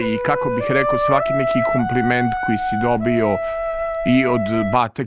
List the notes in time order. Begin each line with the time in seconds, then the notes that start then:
0.00 B4
0.60 D5
1.19 E5
1.78 F#5
2.99 E5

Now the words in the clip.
i kako bih rekao svaki neki kompliment koji si dobio i od Bate